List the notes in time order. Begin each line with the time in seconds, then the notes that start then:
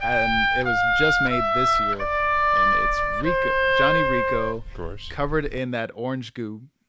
0.00 G5
0.65 F5
1.30 E5
1.98 D5
3.23 C5